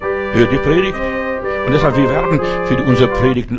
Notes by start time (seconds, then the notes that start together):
0.00 G3 G4 B4 D5
0.92 C4 C5 D#5
1.42 G3 B4 D5
1.79 F4
1.89 G#3 D#4 C5
2.12 G3 F4
2.23 G4
2.37 F3 G#4 D5
2.85 G3 G4 B4
3.10 F4